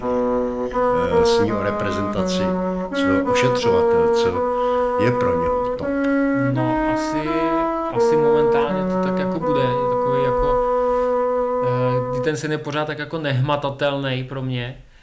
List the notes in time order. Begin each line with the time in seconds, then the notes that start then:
0.00 B2
0.72 B3
1.10 A#3
1.47 G#3
2.15 F#3
2.90 C#4
3.24 B3
3.61 A#3
4.32 B3
5.81 C#4
6.54 D#4
7.24 E4
7.94 A#3
8.67 F#3
9.39 B3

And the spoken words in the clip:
eh, sní o reprezentaci, co ošetřovatel, co je pro něho top. No asi, asi momentálně to tak jako bude, je takový jako kdy ten sen je pořád tak jako nehmatatelný pro mě,